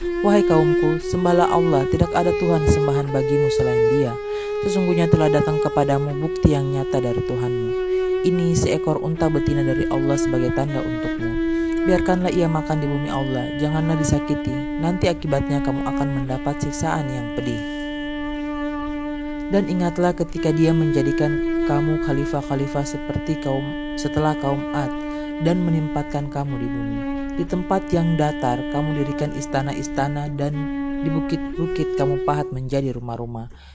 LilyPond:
\new Staff \with { instrumentName = "viola" } { \time 4/4 \tempo 4 = 59 f'4 fis'4 gis'4 a'4 | gis'2 fis'2~ | fis'4 e'4. dis'8 e'4 | d'2. cis'4 |
d'1 | e'2 d'2~ | d'2 cis'4 d'4~ | d'2 cis'4 fis'4 | }